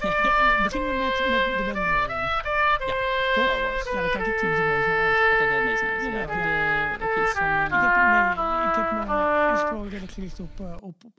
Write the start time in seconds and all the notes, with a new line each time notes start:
0.00 D5
0.71 C5
1.74 D5
2.08 E5
2.44 D5
2.80 C5
3.85 B4
4.18 A4
6.28 G#4
7.00 A4
7.34 G4
7.70 F4
8.35 E4
9.07 D4